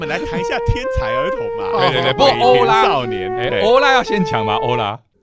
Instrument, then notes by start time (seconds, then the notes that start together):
flute
0.00 A#4
0.82 C5
1.35 A#4
1.90 G#4
2.40 G4
3.00 F#4
3.48 B4
4.05 A4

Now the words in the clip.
们来谈一下天才儿童嘛。对对对不欧拉少年，哎，欧拉要先讲吧，欧拉。